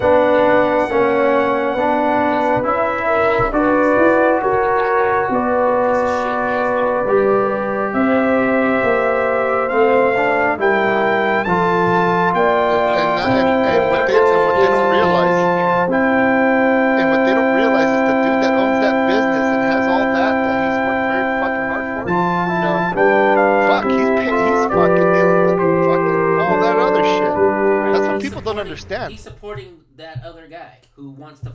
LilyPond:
<<
  \new Staff \with { instrumentName = "trumpet" } { \time 4/4 \tempo 4 = 68 fis''2. e''4 | d''4 cis''4 d''2~ | d''4 e''2 f''4 | g''4 a''4 g''2 |
a''2 g''2~ | g''1~ | g''4 a''4 g''8 f''8 e''4 | d''4 c''2 b'4 | }
  \new Staff \with { instrumentName = "horn" } { \time 4/4 b'4 cis''4 b'4. ais'8 | b'4 ais'4 b'2~ | b'4 c''2. | ais'4 a'4 d''4 c''4~ |
c''1~ | c''1~ | c''2 b'4 g'8 a'8 | b'4 c''8 ais'8 a'4 g'4 | }
  \new Staff \with { instrumentName = "trombone" } { \time 4/4 d'4 cis'4 d'4 e'4 | fis'1 | g'2. c'8 d'8 | e'4 f'2 e'4 |
f'2 e'2~ | e'1~ | e'4 f'8 e'8 d'4 e'8 f'8 | g'2 d'2 | }
  \new Staff \with { instrumentName = "tuba" } { \time 4/4 b4 ais4 b4 cis'4 | d'8 e'8 fis'4 b2 | g4 c'4 ais4 a4 | g4 f4 ais4 c'8 ais8 |
a8 g8 f4 c'2~ | c'1~ | c'4 f4 g4 c'4 | f4 e4 fis4 g4 | }
>>